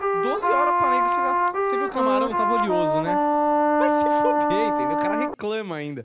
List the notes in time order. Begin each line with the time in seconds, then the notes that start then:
0.00 G4
0.41 F4
1.54 G4
1.92 C4
2.30 F4
2.68 D#4
3.04 D4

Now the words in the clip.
12 horas pra nego chegar. Você viu o camarão? Tava oleoso, né? Vai se fuder, entendeu? O cara reclama ainda.